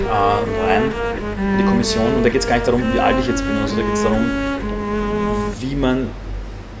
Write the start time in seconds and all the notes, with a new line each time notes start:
0.01 A#3
0.46 A3
0.91 A#3
1.19 G#3
1.37 G3
1.82 A3
2.32 A#3
2.81 C4
3.26 C#4
3.69 G#3
4.14 C#4
4.61 G#3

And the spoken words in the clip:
äh, rein in die Kommission. Und da geht es gar nicht darum, wie alt ich jetzt bin, also da geht es darum, wie man,